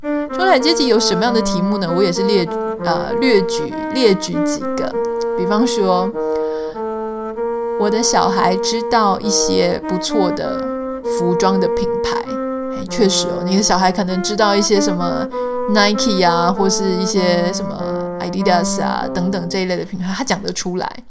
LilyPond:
\new Staff \with { instrumentName = "bassoon" } { \time 4/4 \tempo 4 = 98 d'8 c'8 ais8 a8 g4 c'8 ais8 | a8 f8 ais4 dis'4 d'8 c'8 | ais2 dis4 a4 | ais2. dis4 |
dis'8 d'8 c'4 ais2 | c'4 f2 f'8 e'8 | d'8 c'8 b4 c'8 b8 a4 | g4 f4 g4 c4 | }